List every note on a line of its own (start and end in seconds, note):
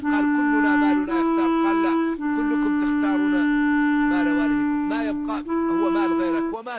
0.00 1.07 D4
1.07 2.16 E4
2.17 5.44 D4
5.45 6.54 E4